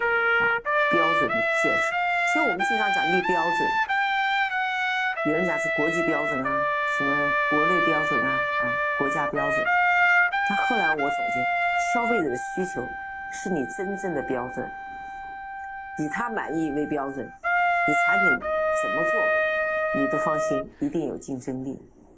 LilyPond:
\new Staff \with { instrumentName = "trumpet" } { \time 4/4 \tempo 4 = 93 ais'4 d''4 e''4 f''4 | g''4 a''4 g''4 fis''4 | e''2 d''2~ | d''2~ d''8 dis''8 f''4 |
g''4 f''2 g''4~ | g''1~ | g''2. f''4~ | f''8 dis''2.~ dis''8 | }